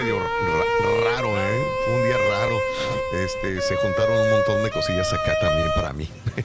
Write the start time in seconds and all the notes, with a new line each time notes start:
0.00 A#4
1.16 C5
3.56 C#5
4.71 D#5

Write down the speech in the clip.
medio ra- raro, ¿eh? Fue un día raro. Este, se juntaron un montón de cosillas acá también para mí.